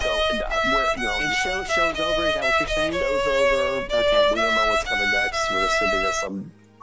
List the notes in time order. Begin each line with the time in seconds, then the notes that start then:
0.00 D#5
0.50 E5
0.97 F#5
1.68 E5
1.94 D#5
2.41 E5
2.67 D#5
2.92 C#5
3.89 D5
4.35 E5
4.85 F#5
5.31 E5